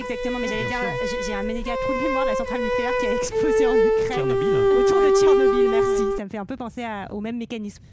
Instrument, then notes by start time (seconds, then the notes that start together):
viola
0.00 B4
1.64 C5
2.45 B4
3.31 A4
4.13 G4